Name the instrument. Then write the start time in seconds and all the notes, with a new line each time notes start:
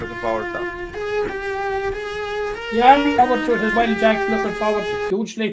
cello
0.00 F4
0.94 G#4
1.29 G4
1.92 G#4
2.54 A#4
3.22 D#4
3.50 F4
3.83 G4
4.47 G#4